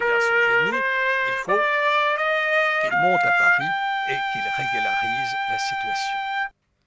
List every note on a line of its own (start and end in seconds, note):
0.00 0.72 A#4
0.72 1.44 C5
1.48 2.17 D5
2.17 2.89 D#5
2.90 3.60 F5
3.60 6.49 G5